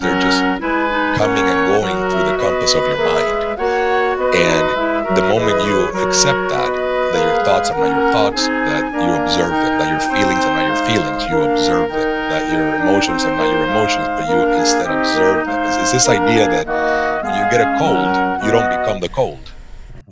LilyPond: <<
  \new Staff \with { instrumentName = "flute" } { \time 4/4 \tempo 4 = 101 fis''4 gis''4 fis''4. e''8 | dis''4 e''4 fis''4 dis''4 | e''4 dis''8 cis''4. dis''4 | f''4 fis''4 gis''2 |
g''2 f''2 | g''2. f''4~ | f''4 dis''4 f''2 | dis''4 f''4 fis''4 dis''4 | }
  \new Staff \with { instrumentName = "oboe" } { \time 4/4 ais'4 b'4 cis''4 ais'4 | b'2 cis''4 b'4~ | b'8 ais'8 b'4 ais'4 b'4~ | b'4 ais'4 gis'4 ais'4~ |
ais'4 c''2 ais'4~ | ais'2 c''2 | ais'8 gis'8 g'4 c''4 ais'8 gis'8 | fis'4 gis'4 ais'4 fis'4 | }
  \new Staff \with { instrumentName = "clarinet" } { \time 4/4 cis'4 e'8 dis'8 cis'4 fis'4~ | fis'4 gis'4 fis'2 | e'8 fis'8 gis'4 fis'2 | gis'4 cis'4 dis'4 ais4 |
dis'2. d'4 | dis'1 | d'4 dis'2 d'4 | ais4 b8 cis'4. b4 | }
  \new Staff \with { instrumentName = "bassoon" } { \time 4/4 fis4 gis4 ais4 fis4 | b4 ais8 gis8 ais4 b8 dis'8 | gis8 fis8 e4 fis4 b4 | ais8 gis8 ais4 c'4 d'4 |
dis'4 c'4 gis4 ais4 | dis4 dis'8 d'8 c'8 ais8 gis4 | ais4 c'8 ais8 gis4 ais4 | dis4 gis4 fis4 b,4 | }
>>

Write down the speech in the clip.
They're just coming and going through the compass of your mind. And the moment you accept that, that your thoughts are not your thoughts, that you observe them, that your feelings are not your feelings, you observe them, that your emotions are not your emotions, but you instead observe them. Is, is this idea that when you get a cold, you don't become the cold. Mm-hmm.